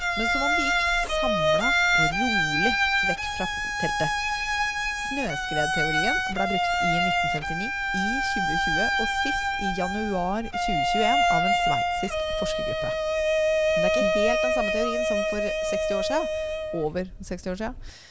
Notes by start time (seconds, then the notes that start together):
0.00 F5
1.09 D#5
1.60 F5
2.11 G5
3.17 G#5
5.29 F#5
6.35 F5
7.41 G5
10.52 F5
12.10 D#5